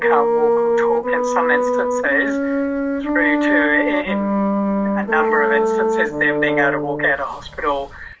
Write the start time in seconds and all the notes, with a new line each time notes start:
0.00 A#3
1.01 B3
2.03 C#4
3.03 D4
4.05 G3
5.06 A3
6.08 D3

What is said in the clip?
can't walk or talk in some instances, through to, in a number of instances, them being able to walk out of hospital